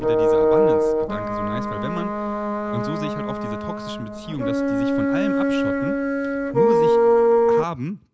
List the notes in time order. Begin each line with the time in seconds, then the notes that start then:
0.00 D#3
1.07 G#3
4.38 C#4
6.54 A#3